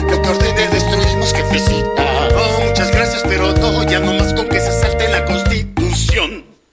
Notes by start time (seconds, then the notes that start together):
0.00 G3 G4 D#5 A#5
0.54 F3 G#4
1.10 G3 A#4
1.65 G#3
2.20 A#3 D5 F5
3.32 D#4 D#5 F#5
4.44 A#3 D5 F5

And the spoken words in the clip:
Lo que ordene destruimos, jefecita. Oh, muchas gracias, pero no, ya no más con que se salte la constitución.